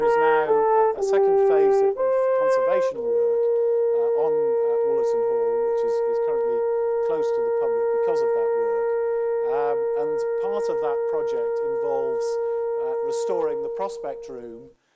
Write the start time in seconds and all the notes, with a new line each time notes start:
0.00 A#4
0.46 A4
0.97 G4
1.95 C5
2.95 A#4